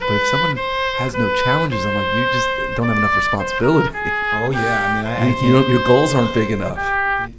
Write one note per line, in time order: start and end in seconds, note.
0.00 0.55 B4
0.55 1.11 C5
1.13 1.69 B4
1.71 2.81 C5
2.81 3.37 D5
3.38 3.62 C5
3.62 3.90 A#4
3.93 4.49 G#4
4.53 5.04 G4
5.04 6.72 C5
6.75 7.28 G4